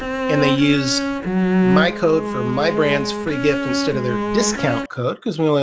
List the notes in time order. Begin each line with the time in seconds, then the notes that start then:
0.00 C4
0.58 C#4
1.25 F#3
1.85 G#3
3.29 C#4
3.91 G#3
4.56 C#4